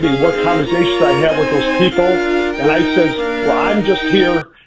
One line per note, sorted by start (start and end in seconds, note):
0.00 0.33 C#4
0.00 0.63 G#4
0.00 0.64 F5
0.34 0.64 C4
0.34 0.65 D#4
0.64 1.27 A#3
0.64 1.28 F4
0.64 1.29 C#5
0.64 1.28 A#5
1.28 1.92 C4
1.28 1.91 D#4
1.28 1.92 C5
1.28 1.90 G#5
1.90 2.55 D4
1.90 2.55 F4
1.90 4.41 A#4
1.90 2.52 F5
2.52 3.17 D#4
2.52 3.16 D#4
2.52 3.15 G5
3.16 3.78 A#3
3.16 3.80 D4
3.16 3.81 F5
3.78 4.41 D#4
3.78 4.41 G5